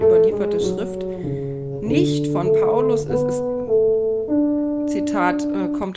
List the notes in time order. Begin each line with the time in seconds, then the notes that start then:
0.00 A3
0.31 G#3
0.62 F#3
1.22 C#3
1.87 D3
2.43 A3
3.09 B3
3.67 A3
4.27 D4